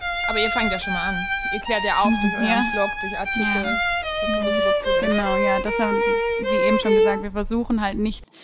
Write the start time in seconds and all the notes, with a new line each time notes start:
0.00 F5
0.81 G5
1.65 A#5
2.04 G#5
3.24 G5
3.63 F5
4.03 D#5
4.42 D5
4.84 C5
5.02 D5
5.12 D#5
5.24 C5
5.65 A#4
6.42 C5
6.83 A4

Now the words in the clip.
Aber ihr fangt ja schon mal an. Ihr klärt ja auf durch euren ja. Blog, durch Artikel. Ja. Was super, super cool ist. Genau, ja, das haben, wie eben schon gesagt, wir versuchen halt nicht,